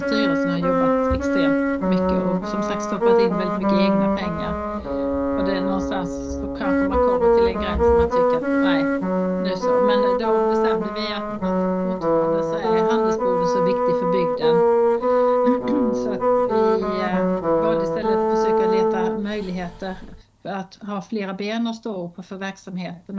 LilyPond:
\new Staff \with { instrumentName = "bassoon" } { \time 4/4 \tempo 4 = 100 cis'4 c'4 cis'4 fis4 | gis4 ais8 gis8 g4 gis4 | cis2. cis'8 b8 | ais8 gis8 ais8 b8 cis'4 fis4 |
b4 a4 gis4 fis4 | e4 a4 b2 | ais4 b4 b,4 b8 a8 | gis8 fis8 e4 a2 | }